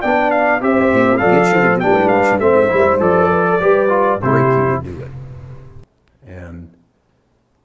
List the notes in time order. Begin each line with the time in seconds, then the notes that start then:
0.00 B3 D4 D5 G5
0.30 F5
0.60 C4 G4 C5 E5
1.17 F3 A4 D5 F5
1.52 C5
1.79 G3 D4 B4 G5
2.08 F5
2.39 A3 C4 C5 E5
2.68 G3 E4
2.99 F3 A4 D5
3.30 B4
3.49 A4
3.60 G3 G4 B4
3.88 F4
4.21 C3 E4 G4 C5